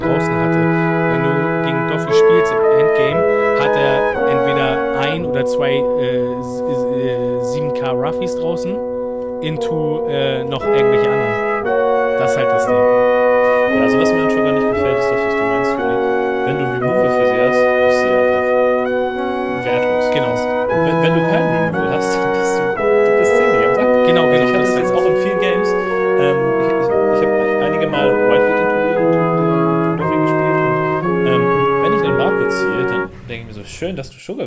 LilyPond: <<
  \new Staff \with { instrumentName = "trumpet" } { \time 4/4 \tempo 4 = 58 b'2 cis''8 dis''8 e''8 gis''8 | fis''4 dis''2.~ | dis''2~ dis''16 e''4 fis''8.~ | fis''16 dis''2 e''4 fis''8.~ |
fis''16 dis''2 fis''4.~ fis''16 | gis''4 fis''4 e''4 dis''4 | cis''2 dis''4 b'4 | gis'4 c''4 cis''4 ais'4 | }
  \new Staff \with { instrumentName = "horn" } { \time 4/4 gis'2 a'4 b'4 | cis''4 b'2.~ | b'2.~ b'16 cis''8.~ | cis''16 b'4 gis'2 fis'8.~ |
fis'2. b'4~ | b'4 ais'4 gis'4 fis'4~ | fis'8 gis'8 fis'8 e'8 dis'2 | e'4 fis'4 gis'4. fis'8 | }
  \new Staff \with { instrumentName = "trombone" } { \time 4/4 e'2.~ e'8 dis'8 | cis'4 fis'2.~ | fis'2~ fis'16 gis'4 fis'8.~ | fis'4~ fis'16 dis'4 cis'4.~ cis'16~ |
cis'16 b2~ b16 cis'8 dis'4 | e'8 dis'8 cis'4 b2~ | b4 ais2 b4~ | b8 cis'8 dis'4 cis'2 | }
  \new Staff \with { instrumentName = "tuba" } { \time 4/4 e2 a4 gis4 | ais4 b2.~ | b4~ b16 ais4 gis4 ais8.~ | ais16 b4 c'4 cis'4 ais8.~ |
ais16 b2.~ b8. | e4 fis4 gis8 ais8 b4 | fis2 g4 gis4 | e4 dis4 f8 cis8 fis4 | }
>>